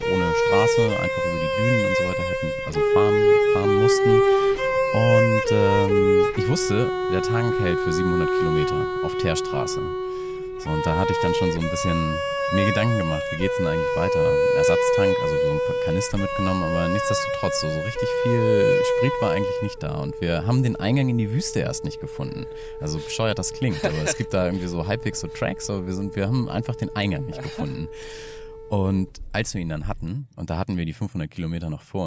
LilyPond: \new Staff \with { instrumentName = "violin" } { \time 4/4 \tempo 4 = 66 ais'4 c''2 gis'4 | g'4 c''4 ais'8 gis'8 fis'4~ | fis'2.~ fis'8. ais'16~ | ais'8. cis''2 b'4~ b'16~ |
b'4.~ b'16 cis''2 b'16~ | b'4.~ b'16 a'2~ a'16~ | a'1~ | a'1 | }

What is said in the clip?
ohne Straße, einfach über die Dünen und so weiter hätten, also fahren, fahren mussten. Und ähm, ich wusste, der Tank hält für 700 Kilometer auf Teerstraße. So, und da hatte ich dann schon so ein bisschen mir Gedanken gemacht, wie geht's denn eigentlich weiter? Ein Ersatztank, also so ein paar Kanister mitgenommen, aber nichtsdestotrotz, so, so richtig viel Sprit war eigentlich nicht da. Und wir haben den Eingang in die Wüste erst nicht gefunden. Also bescheuert das klingt, aber es gibt da irgendwie so halbwegs so Tracks, aber wir sind, wir haben einfach den Eingang nicht gefunden. Und als wir ihn dann hatten, und da hatten wir die 500 Kilometer noch vor